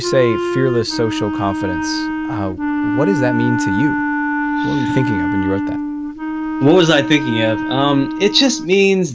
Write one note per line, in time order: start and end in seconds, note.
0.00 0.85 F4
0.86 2.54 D#4
2.54 6.13 D4
6.14 8.68 D#4